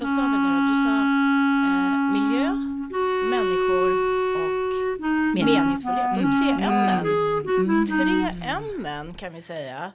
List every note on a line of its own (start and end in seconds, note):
0.00 2.90 C#4
2.90 4.97 F#4
4.98 5.36 D#4
5.36 5.78 C#4
5.82 6.18 B3
6.18 6.60 C#4
6.62 7.00 B3
7.00 7.42 G#4
7.44 7.65 F#4
7.65 7.85 E4
7.86 8.27 D#4